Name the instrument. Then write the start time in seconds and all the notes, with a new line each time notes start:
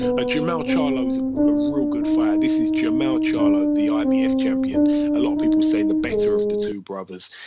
tuba
0.00 B3
0.66 C4
1.36 D4
2.00 D#4
3.36 D4
4.03 C4
4.73 D4
5.35 D#4
6.09 G#3